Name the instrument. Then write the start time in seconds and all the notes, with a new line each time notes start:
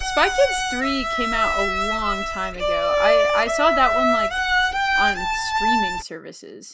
violin
0.00 F#5
0.82 E5
2.59 D5
3.46 E5
4.30 F#5
4.73 G5
5.15 A5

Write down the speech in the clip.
Spy Kids 3 came out a long time ago. I I saw that one like on streaming services.